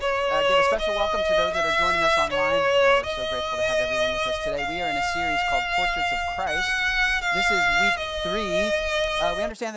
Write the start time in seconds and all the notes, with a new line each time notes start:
0.00 C#5
0.78 D#5
1.53 E5
2.30 C#5
3.02 D#5
4.57 F5
6.46 F#5
7.21 F5
7.96 D#5